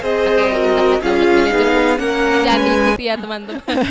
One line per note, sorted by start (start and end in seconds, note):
0.00 1.00 C4
0.00 0.49 G#4
0.00 0.51 C5
0.00 1.02 D#5
0.51 1.00 F#4
0.51 1.02 A#4
1.01 1.50 C#4
1.01 1.49 F4
1.01 1.99 G#4
1.01 1.98 F5
1.49 1.98 B3
1.49 1.97 D#4
1.97 2.47 A#3
1.97 2.95 C#4
1.97 2.47 A#4
1.97 2.47 F#5
2.47 2.96 G#3
2.47 2.96 B4
2.47 2.96 G#5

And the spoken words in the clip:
Pakai internet download manager. Ups, ini jangan diikuti ya teman-teman.